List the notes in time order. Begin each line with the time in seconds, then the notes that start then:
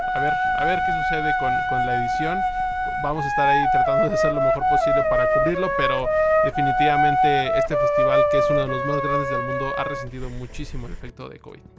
0.00 F#5
3.14 G#5
3.63 F#5
3.84 E5
4.08 D#5
4.33 E5
4.58 F#5
4.80 E5
5.03 D#5
5.53 C#5
6.02 D#5
6.52 F#5
7.44 E5
7.70 D5
8.66 C#5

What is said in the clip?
a ver, a ver qué sucede con, con la edición vamos a estar ahí tratando de hacer lo mejor posible para cubrirlo, pero definitivamente este festival, que es uno de los más grandes del mundo, ha resentido muchísimo el efecto de COVID.